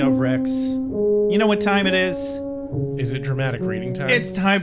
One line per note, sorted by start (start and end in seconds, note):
0.00 0.90 C4
0.92 1.82 G#3
1.82 2.72 C#4
2.72 3.59 C#3
3.59 4.46 F#3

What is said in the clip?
of Rex, you know what time it is? Is it dramatic reading time? It's time